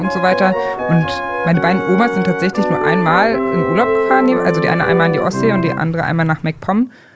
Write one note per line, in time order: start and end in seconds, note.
0.00 0.25 C#4
0.00 0.52 F4
0.00 0.77 C#5
0.00 0.51 G#5
0.29 0.51 B3
0.51 0.76 A#3
0.51 1.02 F#4
0.51 0.76 A#5
0.77 1.03 B3
0.77 1.02 D#5
0.77 1.53 G#5
1.02 1.54 C#4
1.02 1.52 F4
1.02 1.27 C#5
1.28 1.53 B4
1.52 2.53 F#3
1.52 2.53 C#4
1.52 2.53 A#4
1.52 2.53 F#5
2.53 2.79 B3
2.53 3.30 D4
2.53 3.03 F#4
2.53 3.28 D5
2.79 3.04 A3
3.04 3.29 B3
3.04 3.81 G4
3.30 4.80 C4
3.30 3.55 C4
3.30 4.30 E5
3.55 3.80 B3
3.81 4.06 A3
3.81 4.78 A4
4.06 4.29 G3
4.29 4.79 F3
4.29 5.31 D5
4.78 5.32 G3
4.78 5.30 B3
4.78 5.04 G4
5.07 5.31 F4
5.31 5.83 C3
5.31 5.82 G3
5.31 5.82 E4
5.31 5.83 C5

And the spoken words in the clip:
und so weiter. Und meine beiden Omas sind tatsächlich nur einmal in Urlaub gefahren, also die eine einmal in die Ostsee und die andere einmal nach MacPom.